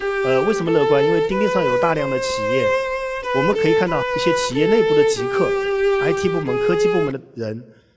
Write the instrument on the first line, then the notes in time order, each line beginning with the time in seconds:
violin
0.00 G4
0.65 A4
1.30 B4
1.95 C5
3.22 B4
3.53 A4
3.87 B4
4.54 A4
5.16 G4
6.45 G#4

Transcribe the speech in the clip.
呃，为什么乐观？因为钉钉上有大量的企业，我们可以看到一些企业内部的极客、IT 部门、科技部门的人，